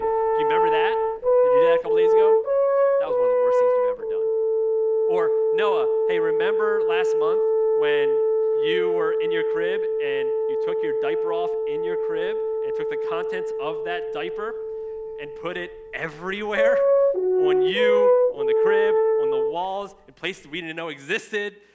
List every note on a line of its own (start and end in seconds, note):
0.00 1.21 A4
1.22 1.83 B4
1.85 2.44 A4
2.44 3.05 C#5
3.06 3.98 B4
3.98 16.53 A4
16.54 17.14 C#5
17.14 17.74 F#4
17.74 18.36 B4
18.36 19.59 A4